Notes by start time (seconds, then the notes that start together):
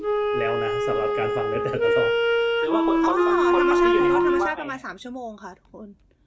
0.00 G#4
1.77 A#4
2.67 E4
3.13 F4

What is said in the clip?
แล้วนะสำหรับการฟังในแต่ละรอบหรือว่าคนอ๋คอนฟังคนธรรมฟังชาติที่อยู่ขในองห้อเรางธรรมชาติว่ประมาณไงสามชั่วโมงค่ะทุกคน